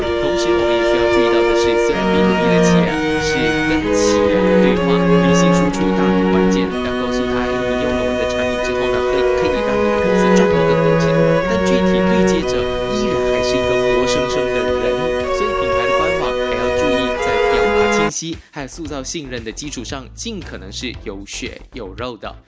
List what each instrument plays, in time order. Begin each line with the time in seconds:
0.00 cello A#3, viola F4, violin A#4 D5
1.93 cello F#3, viola A#3, violin D#5
2.39 cello F3
2.87 cello D#3, viola D#4, violin F#5
3.82 cello G#3, violin G#4 B4
4.33 cello F#3
4.75 cello F3, viola C#4, violin C#5
5.71 cello F#3, violin F#4 A#4
6.69 cello B3, viola B3, violin D#5
8.58 viola F#4, violin B4
9.06 cello A#3
9.54 cello G#3, viola G#4
10.03 cello F#3
10.49 cello E3, violin C#5
11.42 cello F#3, viola F#4, violin A#4
12.39 cello B2, violin B4 D#5
14.32 cello B3
15.23 cello A#3, violin C#5
16.19 cello B3, violin B4 D#5
17.15 cello A#3, viola G#4, violin F5
17.64 cello G#3